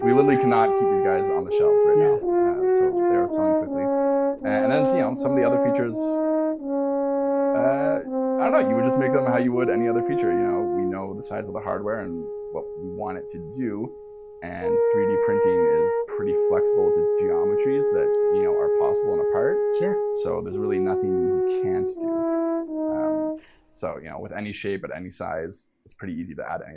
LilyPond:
\new Staff \with { instrumentName = "horn" } { \time 4/4 \tempo 4 = 82 g'2 gis'4 f'8 fis'8 | f'8 dis'8 cis'4 c'4 cis'4 | dis'4 cis'2 c'4~ | c'4 f'2 gis'4~ |
gis'1 | ais'2 gis'2~ | gis'1 | fis'2 e'4 dis'4 | }